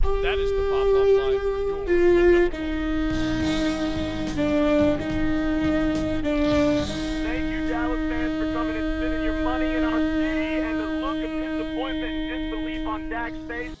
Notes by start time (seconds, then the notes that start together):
0.03 G4
1.86 F4
2.52 D#4
4.36 D4
4.99 D#4
6.23 D4
6.88 D#4